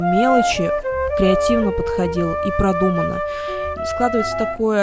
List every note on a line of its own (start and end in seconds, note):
0.00 0.54 F5
0.54 0.81 D5
0.83 1.09 C5
1.09 1.61 D5
1.61 2.15 A#4
2.15 3.75 D5
3.76 4.56 E5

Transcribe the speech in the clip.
мелочи креативно подходил и продуманно. Складывается такое